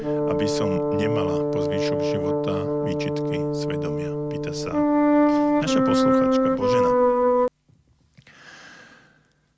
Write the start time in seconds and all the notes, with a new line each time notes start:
0.00 D3
4.71 D4
5.64 C4
6.58 B3